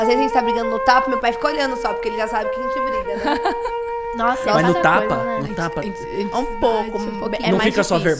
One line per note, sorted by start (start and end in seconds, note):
0.00 0.29 A4
0.29 0.59 A#4
0.61 1.22 C5
1.23 2.42 A#4
2.42 3.03 C5
3.03 4.21 A#4
4.21 5.43 C5
5.47 7.90 A#4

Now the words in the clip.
Às vezes a gente tá brigando no tapa, meu pai fica olhando só, porque ele já sabe que a gente briga, né? Nossa, é Mas no cada tapa, coisa, né? no tapa, É um pouco, bate é pouquinho. não mais fica só difícil.